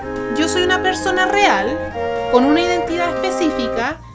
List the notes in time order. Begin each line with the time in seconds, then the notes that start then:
0.00 C4 D#4 G#4 G#5
0.97 G#3 C5
1.91 A#3 A#4 C#5 F5
2.87 C4 G4 C5 D#5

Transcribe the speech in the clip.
yo soy una persona real, con una identidad específica,